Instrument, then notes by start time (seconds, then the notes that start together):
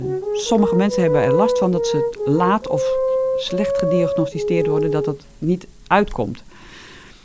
horn
0.00 F#4
0.21 G#4
0.45 A#4
0.87 B4
1.71 A#4
2.16 G#4
2.35 A#4
2.61 C5
3.46 C#5
4.32 G#4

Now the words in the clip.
sommige mensen hebben er last van dat ze laat of slecht gediagnosticeerd worden, dat dat niet uitkomt.